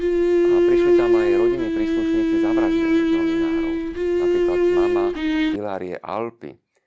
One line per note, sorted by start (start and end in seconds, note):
0.00 1.58 F4
1.58 3.94 E4
3.95 5.14 F4
5.15 5.54 D#4